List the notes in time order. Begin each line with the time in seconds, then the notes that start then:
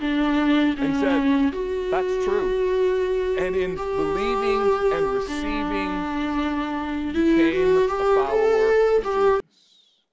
0.00 D4
0.77 C#4
1.52 F#4
3.76 G4
5.27 D4
7.14 E4
7.52 F#4
7.88 G4
8.27 A4
9.03 G4